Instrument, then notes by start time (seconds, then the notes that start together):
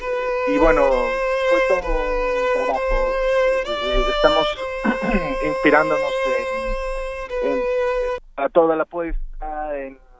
violin
0.00 B4
0.90 C5
1.82 B4
2.74 C5
3.64 D5
4.55 C5
7.29 B4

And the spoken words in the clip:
eh, y bueno, fue todo un trabajo. Eh, estamos inspirándonos en, en a toda la puesta en